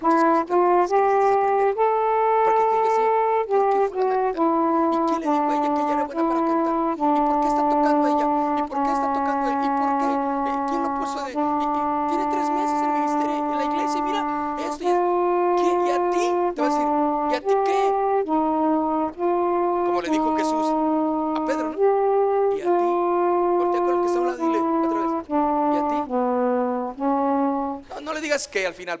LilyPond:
\new Staff \with { instrumentName = "saxophone" } { \time 4/4 \tempo 4 = 69 e'8 f'8 g'4 a'2 | g'8 fis'8 e'4 d'4 e'4 | d'2 cis'2~ | cis'4 d'2.~ |
d'4 f'2 d'4 | g'4 dis'4 f'4 dis'4~ | dis'4 g'4 f'2 | e'4 d'4 b4 cis'4 | }